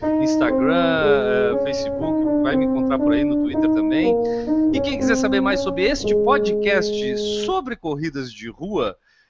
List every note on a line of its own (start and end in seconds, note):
0.01 0.48 D#4
0.48 0.98 C4
1.01 1.50 G#3
1.50 2.00 C#4
2.01 2.25 D#4
2.25 2.50 D4
2.51 2.99 C4
2.99 3.49 D4
3.53 4.02 D#4
4.02 4.46 A#3
4.46 4.71 D#4
4.74 4.99 C#4
5.00 5.49 C4
5.49 5.99 C#4
6.02 7.52 G#3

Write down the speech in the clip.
Instagram, eh, Facebook, vai me encontrar por aí no Twitter também. E quem quiser saber mais sobre este podcast sobre corridas de rua,